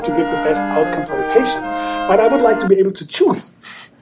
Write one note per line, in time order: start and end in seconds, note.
0.00 0.24 A#3
0.00 1.08 D4
0.00 0.54 A#4
0.00 1.08 F5
0.24 0.51 G#3
0.53 0.80 G3
0.53 1.07 G#4
0.81 1.06 F3
1.06 1.60 D#3
1.06 2.16 D#4
1.06 1.61 G4
1.06 1.60 G5
1.60 2.13 G#3
1.60 2.16 C5
1.60 2.68 F5
2.13 2.67 A#3
2.13 2.68 D4
2.13 2.43 A#4
2.43 2.68 F4